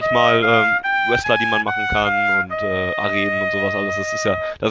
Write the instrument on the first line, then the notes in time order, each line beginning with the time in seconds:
trumpet
0.00 D#5
0.41 F5
0.83 G5
1.23 G#5
1.66 F#5
2.04 F5
2.49 D#5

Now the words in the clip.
ich mal, ähm, Wrestler, die man machen kann und äh, Arenen und sowas alles. Das ist ja, da